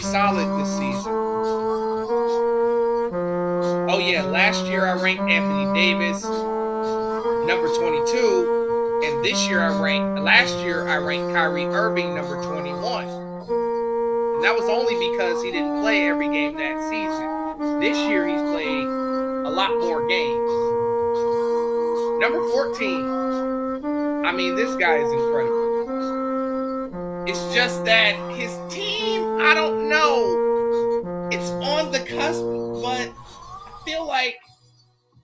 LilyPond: \new Staff \with { instrumentName = "bassoon" } { \time 4/4 \tempo 4 = 58 g4 a4 ais4 f4 | fis4 g4 a4 ais4~ | ais4 g4 f2~ | f4 ais2 d'4 |
dis'4 d'4 c'4 ais4~ | ais2 c'4 d'8 c'8 | ais4 c'4 f2 | a4 ais4 f4 ais,4 | }